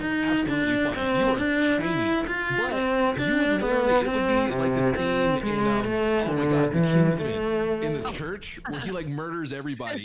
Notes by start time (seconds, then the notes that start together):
0.00 D#4
0.48 D4
0.95 C4
1.38 D4
1.81 E4
2.27 F4
2.70 C4
3.17 D4
3.60 B3
4.05 C4
4.49 C3
4.95 C4
5.42 G#3
5.84 A3
6.26 D3
6.72 E3
7.17 A3